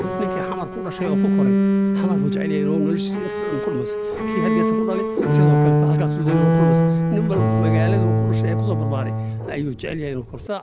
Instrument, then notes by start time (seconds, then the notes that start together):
double bass
0.00 F#3
1.03 G3
3.13 G#3
4.19 A3
5.24 D3
6.29 E3
7.35 A2